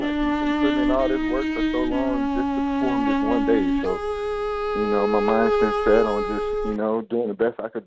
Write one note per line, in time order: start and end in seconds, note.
0.00 0.97 D4
0.99 1.90 D#4
1.90 3.84 C#4
3.84 6.75 G#4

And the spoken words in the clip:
Like you've been putting in all this work for so long just to perform this one day. So, you know, my mind's been set on just you know doing the best I could